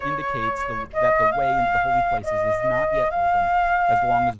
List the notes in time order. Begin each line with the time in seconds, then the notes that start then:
0.00 C#5
0.93 D#5
1.31 F5
2.23 D#5
3.10 F5